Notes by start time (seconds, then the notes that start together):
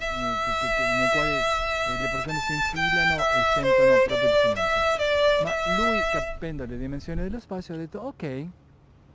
0.00 E5
2.28 A5
2.76 G5
3.18 E5
3.62 C5
4.09 D5
4.56 E5
4.98 D5
5.46 E5